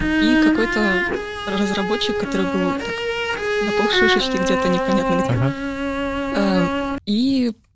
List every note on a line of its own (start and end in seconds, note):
0.00 0.55 D#4
0.55 1.11 F4
1.14 2.24 G#4
2.24 2.79 C#4
2.79 3.35 A#4
3.36 3.92 G#4
3.92 4.19 F#4
4.19 5.31 C4
5.35 6.98 C#4